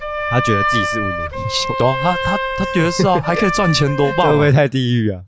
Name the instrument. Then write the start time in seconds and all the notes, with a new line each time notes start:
oboe
0.00 D5
1.31 C5
3.22 D5
3.86 C5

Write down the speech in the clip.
他觉得自己是无名英雄，对啊，他他他觉得是啊， 还可以赚钱，多棒、啊！会不会太地狱啊？